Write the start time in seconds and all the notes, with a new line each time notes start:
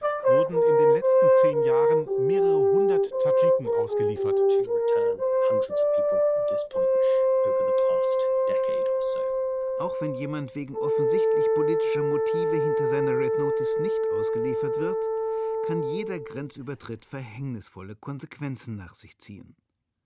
0.01 D5
0.23 C5
0.53 A#4
1.01 C5
1.53 A#4
2.06 G4
3.11 C5
3.64 A#4
3.88 G#4
4.15 G4
4.67 A#4
5.18 C5
5.69 D5
6.72 C5
10.73 A4